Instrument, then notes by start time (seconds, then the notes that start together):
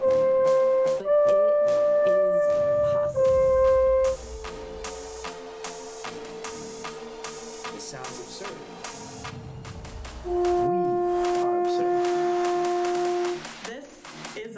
horn
0.00 C5
1.04 D5
3.14 C5
4.19 A4
10.24 F4